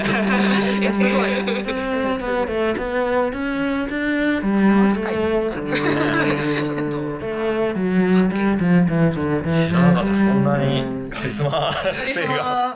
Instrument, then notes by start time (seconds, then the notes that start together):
cello
0.00 G3
1.64 C4
2.20 B3
2.47 A3
2.77 B3
3.32 C#4
3.89 D4
4.42 G3
4.95 A3
5.55 D3
7.20 A3
7.75 F#3
8.31 G3
8.60 F3
8.88 E3
9.16 D3
9.44 E3
9.70 F3
9.99 G3
10.53 C3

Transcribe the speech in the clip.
いや、すごい。いや、すごい。いや、まさか、金増会ですね。金の使いがね、ちょっと、あの、派遣のおそうか、知らなかった。そんなにカリスマカリス性が。